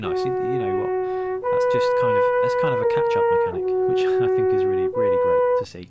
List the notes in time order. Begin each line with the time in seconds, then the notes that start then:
0.03 F#4
1.42 B4
2.81 A#4
3.53 F#4
4.93 B4